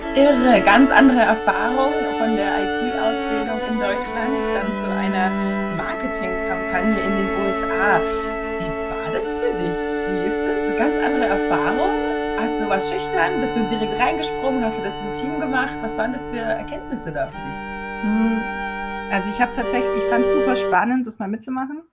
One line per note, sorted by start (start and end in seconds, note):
0.00 1.13 C#4
0.00 1.16 E4
0.00 3.46 A4
0.00 1.14 E5
1.13 2.87 D4
1.13 5.77 D4
1.13 4.60 F#5
2.89 3.46 C#4
3.46 4.04 B3
3.46 5.78 B4
4.05 4.61 A3
4.60 5.76 G3
4.60 9.21 E5
5.77 9.23 A3
5.77 9.23 C#4
5.77 17.31 A4
9.23 19.61 D4
9.23 12.69 D4
9.23 17.31 F#5
12.71 17.32 D3
17.31 20.75 G3
17.31 20.75 A#4
17.31 19.61 G5
19.61 20.75 G4
19.61 20.75 D5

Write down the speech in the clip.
Irre, ganz andere Erfahrung von der IT-Ausbildung in Deutschland dann zu einer Marketingkampagne in den USA. Wie war das für dich? Wie ist das? Ganz andere Erfahrung? Hast du was schüchtern? Bist du direkt reingesprungen? Hast du das im Team gemacht? Was waren das für Erkenntnisse da für dich? Also ich habe tatsächlich, ich fand es super spannend, das mal mitzumachen.